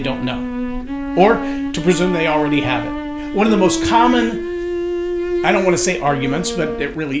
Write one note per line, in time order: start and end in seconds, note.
0.00 0.87 B3
0.87 1.74 C#4
1.74 3.45 D4
3.45 4.31 E4
4.31 6.05 F4
6.06 6.92 A#3